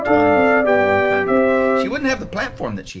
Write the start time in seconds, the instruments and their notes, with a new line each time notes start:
0.00 trombone A4, horn D5, trumpet F5
0.07 tuba D4
0.35 tuba C4
0.64 tuba B3, trombone G4, trumpet G5
1.27 tuba C4, horn C5, trumpet E5